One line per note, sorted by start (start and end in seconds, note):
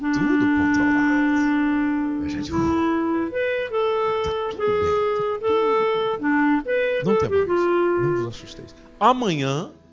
0.00 2.48 D4
2.48 3.31 E4
3.31 3.70 B4
3.70 4.54 A4
4.57 5.40 G#4
5.41 6.19 A4
6.19 6.61 D4
6.65 7.05 B4
7.05 7.26 A4
7.28 7.46 G4
7.46 8.29 F4